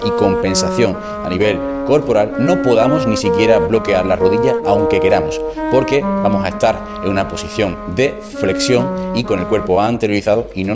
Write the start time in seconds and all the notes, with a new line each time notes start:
0.00 A#3
0.44 F#3
0.91 G#3
1.40 C#3
2.30 C#4
2.77 C4
3.22 A#3
3.72 G#3
4.17 A#3
4.61 D#3
5.55 D#4
5.99 G3
6.49 G#3
8.32 C#4
8.76 F#3
9.22 G#3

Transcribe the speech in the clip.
y compensación a nivel corporal no podamos ni siquiera bloquear la rodilla aunque queramos, porque vamos a estar en una posición de flexión y con el cuerpo anteriorizado y no